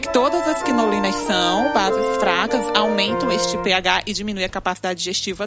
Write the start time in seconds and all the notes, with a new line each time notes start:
0.00 C#4 E4 E5 A5
0.61 D4 F4 A#4
1.24 D#4 G5
1.53 D4
1.82 A3 C4 C5 F5
2.46 A#3 D4 A#4 D5
2.77 D#4
3.05 F3 F4 C5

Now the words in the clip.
Que todas as quinolinas são bases fracas, aumentam este pH e diminui a capacidade digestiva